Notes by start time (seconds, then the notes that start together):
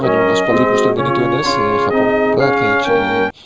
0.00 F#3 C#4 A#4 D#5
0.48 G#3 C4 G#4
0.73 F#4
0.95 C#3 C#4 F4 C#5
1.44 C#4 F4 G#4
1.89 C4 D#4 D#5
2.38 C#4 F5
2.84 A#3 A#4 G5